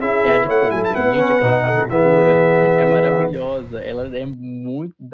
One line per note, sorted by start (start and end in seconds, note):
0.00 0.24 C#4
0.00 1.17 E4
0.00 0.45 G#4
0.00 0.47 E5
0.26 0.48 B3
0.45 0.70 A3
0.45 0.69 C#5
0.45 0.70 F#5
0.70 0.94 F#3
0.70 0.94 A4
0.70 0.82 G#5
0.84 0.94 A5
0.94 1.42 B3
0.94 1.65 B4
0.94 1.89 F#5
1.17 1.40 C#4
1.41 1.89 B2
1.41 1.88 D#4
1.66 1.89 A4
1.89 3.30 E3
1.89 3.33 B3
1.89 3.33 G#4
1.89 3.31 E5